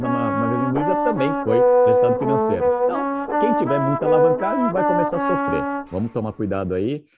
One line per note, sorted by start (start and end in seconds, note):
0.00 0.73 C#4
0.78 1.15 D4
1.15 1.46 C#4
1.46 2.19 B3
2.23 2.57 A3
2.57 2.92 B3
2.92 3.28 C#4
3.30 3.65 D4
3.65 4.01 E4
4.03 4.38 B3
4.38 4.75 E4
4.75 5.12 D4
5.12 5.85 C#4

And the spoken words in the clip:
da Magazine Luiza também foi resultado financeiro. Então, quem tiver muita alavancagem vai começar a sofrer. Vamos tomar cuidado aí,